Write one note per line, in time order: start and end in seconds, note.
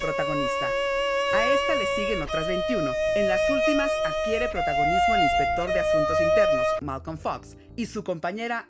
0.00 2.26 C#5
2.28 4.54 D#5
4.55 5.66 F5
5.66 6.79 D#5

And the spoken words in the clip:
protagonista. A esta le siguen otras 21. En las últimas adquiere protagonismo el inspector de asuntos internos, Malcolm Fox, y su compañera